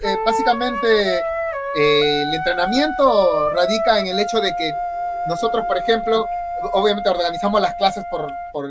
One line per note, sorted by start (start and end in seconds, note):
0.03 0.50 A4
0.50 1.01 C#5
1.04 1.52 E5
1.52 2.00 C#5
2.00 3.01 F#5
3.04 3.54 D5
3.54 4.04 E5
4.04 8.55 F5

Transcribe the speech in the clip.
eh, básicamente, eh, el entrenamiento radica en el hecho de que nosotros, por ejemplo, obviamente organizamos las clases por, por